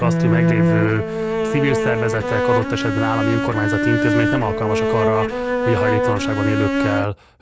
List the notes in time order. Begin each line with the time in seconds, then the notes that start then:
0.00 E3
0.88 A3
2.21 B3
2.62 C#4
3.52 D4
4.42 A3
5.29 B3
6.17 C#4